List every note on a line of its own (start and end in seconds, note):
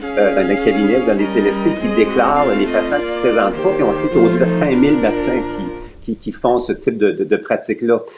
0.00 1.76 C#4
0.00 1.17 C#4
0.00 1.18 G#4
0.00 1.17 F5
1.17 1.76 G3
1.17 1.76 A#4
1.17 2.35 D#5
1.78 2.34 G#3
1.78 2.96 C4
1.78 2.06 G#4
2.06 2.36 F#4
2.34 2.93 A3
2.34 3.54 F4
2.34 2.64 F5
2.66 2.93 D#5
2.93 3.52 A#3
2.93 4.12 A#3
2.93 3.52 D5
3.54 4.11 D#3
3.54 4.11 G4
3.54 4.69 C5
4.11 4.69 F3
4.11 4.71 A3
4.11 4.40 F4
4.42 4.69 D#4
4.69 5.87 A#2
4.69 5.88 F3
4.69 5.86 D4
4.69 5.87 A#4